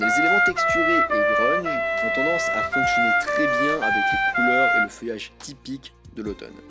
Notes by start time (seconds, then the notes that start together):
0.00 F5
0.55 E5
1.09 D5
1.64 E5
2.71 F5
3.26 D5
3.80 G5
4.34 F5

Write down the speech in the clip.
Les éléments texturés et grunge ont tendance à fonctionner très bien avec les couleurs et le feuillage typique de l'automne.